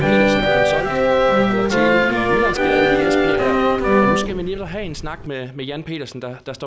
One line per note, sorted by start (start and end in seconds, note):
0.00 0.43 G3
0.00 0.43 D4
0.00 0.40 B4
0.00 0.84 G5
0.40 0.85 B3
0.40 1.71 G4
0.40 0.82 D5
0.84 1.28 C4
0.84 1.50 C5
0.84 1.69 E5
1.28 1.70 G3
1.51 1.71 A#4
1.70 2.11 A3
1.70 2.56 F4
1.70 2.12 C5
1.70 2.12 F5
2.11 2.53 A#3
2.11 2.54 A#4
2.11 2.56 D5
2.53 3.38 B3
2.53 3.38 D4
2.53 4.24 G4
2.53 2.98 G5
2.98 3.38 F5
3.38 3.79 C4
3.38 3.83 C4
3.38 3.81 D#5
3.79 4.26 G3
3.79 4.22 B3
3.79 4.25 D5